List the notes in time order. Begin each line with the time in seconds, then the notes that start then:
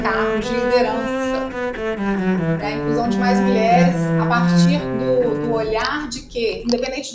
0.00 A3
0.43 B3
0.86 C4
1.51 B3
1.76 A3
1.97 G3
2.18 F#3
2.38 E3
2.60 D3
3.05 G3
3.70 F3
3.92 E3
4.34 F3
4.76 C3
5.23 D3